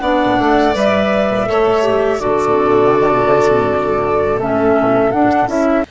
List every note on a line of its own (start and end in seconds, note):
0.00 0.37 B3
0.00 0.73 D4
0.00 1.48 D5
0.00 0.73 F#5
0.38 0.74 A3
0.73 1.47 G3
0.73 1.45 B4
0.73 2.19 E5
1.45 2.19 A3
1.45 1.82 A4
1.45 2.21 C#5
1.82 2.19 G4
2.19 4.37 D3
2.19 4.39 F#4
2.19 5.84 A4
2.19 4.39 D5
4.37 5.10 A3
4.37 5.13 C#4
4.37 5.11 E5
5.11 5.48 D4
5.11 5.47 D4
5.11 5.47 F#5
5.47 5.84 C#4
5.47 5.84 E4
5.47 5.84 E5